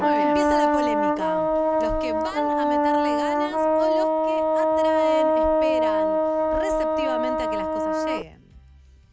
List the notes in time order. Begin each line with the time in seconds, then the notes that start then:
0.00 D4
1.18 D#4
2.33 D4
3.50 D#4